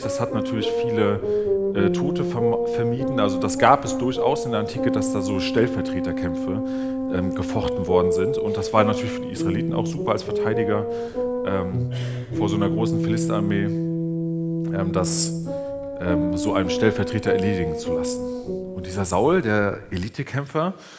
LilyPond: \new Staff \with { instrumentName = "tuba" } { \time 4/4 \tempo 4 = 101 cis'8 c'8 ais4 gis8 g8 f4 | ais4 c'4 cis'8 c'8 ais4 | c'1~ | c'8. b8 a4. b4 e16~ |
e8. fis8 gis8 ais4 b4 b,16~ | b,8. e2.~ e16~ | e2 cis'4 d'4 | b4 ais4 b4 fis4 | }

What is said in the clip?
das hat natürlich viele äh, Tote vermieden. Also das gab es durchaus in der Antike, dass da so Stellvertreterkämpfe ähm, gefochten worden sind. Und das war natürlich für die Israeliten auch super als Verteidiger ähm, vor so einer großen Philisterarmee, ähm, das ähm, so einem Stellvertreter erledigen zu lassen. Und dieser Saul, der Elitekämpfer,